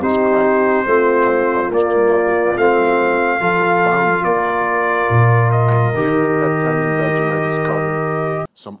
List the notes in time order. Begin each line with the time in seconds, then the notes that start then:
0.00 C4 D#4 G4 C5
0.86 A3 C4 F4
1.68 A#3 D5
2.55 A3 C4 F5
3.39 F3 F4 A4
4.24 A#3 A#4 D5
5.09 A#2
5.51 D#5
5.94 D#3 G4